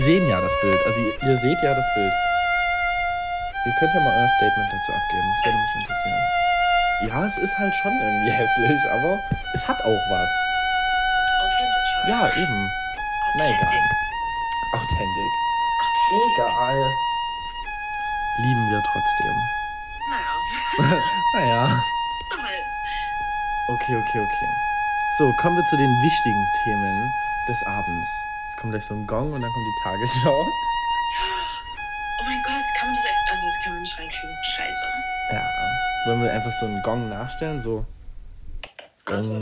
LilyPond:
\new Staff \with { instrumentName = "violin" } { \time 4/4 \tempo 4 = 51 cis''4 f''2 g''4 | gis''4 f''4 g''2 | fis''2. gis''4 | ais''2. gis''4~ |
gis''4 ais''2 gis''4~ | gis''1~ | gis''4 ais''2 gis''4~ | gis''4 fis''2. | }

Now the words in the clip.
sehen ja das Bild. Also ihr, ihr seht ja das Bild. Ihr könnt ja mal euer Statement dazu abgeben. Das würde mich interessieren. Ja, es ist halt schon irgendwie hässlich, aber es hat auch was. Authentisch halt. Ja, eben. Na egal. Authentic. Authentic. Egal. Lieben wir trotzdem. Naja, Naja. halt. Okay, okay, okay. So, kommen wir zu den wichtigen Themen des Abends. Jetzt kommt gleich so ein Gong und dann kommt die Tagesschau. Oh mein Gott, kann man das. Ah, nee, das kann man nicht reinfügen. Scheiße. Ja. Wollen wir einfach so einen Gong nachstellen? So. Also,